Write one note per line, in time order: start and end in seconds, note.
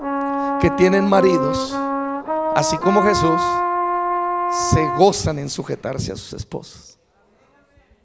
0.00 1.12 C#4
1.12 1.68 C4
1.68 2.24 C#4
2.27 2.81 D#4
2.81 5.05 F4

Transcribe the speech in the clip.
que tienen maridos, así como Jesús, se gozan en sujetarse a sus esposos.